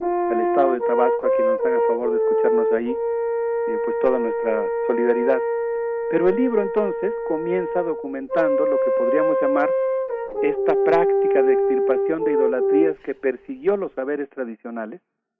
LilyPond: \new Staff \with { instrumentName = "horn" } { \time 4/4 \tempo 4 = 148 f'2 ais'4 c''4 | ais'4 a'2 ais'4~ | ais'1~ | ais'1~ |
ais'1~ | ais'8 c''2.~ c''8~ | c''4 ais'8 gis'8 g'2~ | g'2 a'4 g'4 | }